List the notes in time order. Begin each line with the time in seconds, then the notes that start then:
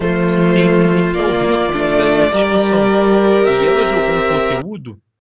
0.00 F3 A3 F4 C5
1.14 A#3 D5
1.73 A3 D4
2.31 G3 G4 A#4
3.44 C4 E5